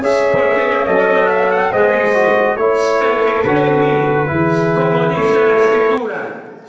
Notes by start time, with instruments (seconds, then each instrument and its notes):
0.00 tuba C#4, trombone G#4, horn C#5, trumpet E5
0.86 tuba F#3, trombone A4, trumpet D#5
1.29 trumpet E5
1.51 trumpet F#5
1.70 tuba G#3, trombone G#4, horn C5, trumpet D#5
2.14 trombone F#4
2.56 tuba A3, trombone E4, trumpet C#5, horn C#5
3.01 horn A4
3.43 tuba D3, trombone F#4, trumpet B4
4.27 tuba E3, trombone E4, horn G#4
5.14 tuba A3, horn A4, trumpet C#5